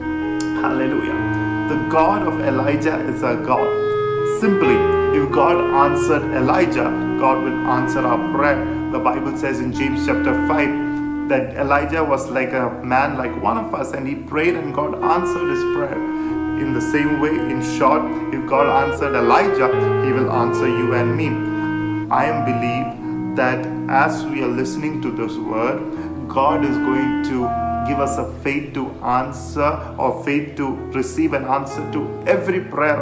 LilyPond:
\new Staff \with { instrumentName = "clarinet" } { \time 4/4 \tempo 4 = 68 dis'1 | gis'4 g'4 f'4 dis'4~ | dis'2. d'4~ | d'4 dis'2.~ |
dis'4 f'4 dis'2~ | dis'4 ais'8 gis'8 g'4 f'4 | dis'4 ais4 dis'2~ | dis'2 d'4 ais4 | }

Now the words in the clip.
Hallelujah the God of Elijah is our God. Simply, if God answered Elijah, God will answer our prayer. The Bible says in James chapter 5 that Elijah was like a man like one of us and he prayed and God answered his prayer. In the same way, in short, if God answered Elijah, he will answer you and me. I am believe that as we are listening to this word, God is going to give us a faith to answer or faith to receive an answer to every prayer